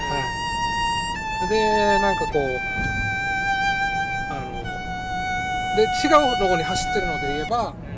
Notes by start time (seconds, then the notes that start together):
0.00 A#5
1.15 A5
2.32 G5
4.63 F#5